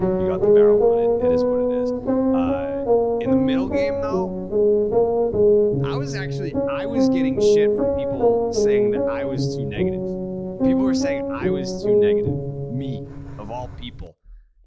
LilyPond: \new Staff \with { instrumentName = "tuba" } { \time 4/4 \tempo 4 = 147 fis4 gis4 ais4 b4~ | b4 c'4 cis'4 ais4 | c'4 cis'4 fis4 gis4 | ais4 gis4 cis2 |
cis'4 c'4 gis4 cis'4 | ais4 gis4 cis'4 cis4 | fis2 c'4 cis'4 | fis4 gis4 cis2 | }